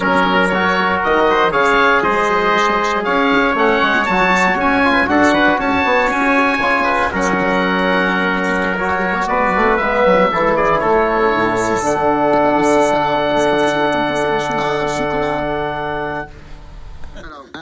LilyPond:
<<
  \new Staff \with { instrumentName = "oboe" } { \time 4/4 \tempo 4 = 118 ais'4 cis''4 dis''4 f''4 | dis''2 f''4 fis''4 | a''4 gis''4 fis''4 a''4 | gis''2 fis''2~ |
fis''4~ fis''16 cis''4 d''4 e''8.~ | e''8. d''8 cis''2 fis''8.~ | fis''1~ | fis''1 | }
  \new Staff \with { instrumentName = "trumpet" } { \time 4/4 ais'2~ ais'8 c''8 cis''4 | c''2 cis''2~ | cis''4.~ cis''16 b'16 a'8 b'8 cis''4~ | cis''4. b'8 ais'2~ |
ais'2~ ais'16 b'4.~ b'16~ | b'16 a'8 gis'8 a'2~ a'8.~ | a'1~ | a'1 | }
  \new Staff \with { instrumentName = "trombone" } { \time 4/4 cis'4 fis'2 gis'4~ | gis'2. cis'4 | fis'4. f'8 fis'2~ | fis'4 f'4 cis'2~ |
cis'4~ cis'16 fis'2 b8.~ | b16 e'2. d'8.~ | d'1~ | d'1 | }
  \new Staff \with { instrumentName = "bassoon" } { \time 4/4 fis2 dis4 cis4 | gis2 cis'4 a8 gis8 | fis4 cis'4 d'4 cis'8 b8 | cis'4 cis4 fis2~ |
fis2~ fis16 b8 a8 gis8 fis16~ | fis16 e4 a4 a,4 d8.~ | d1~ | d1 | }
>>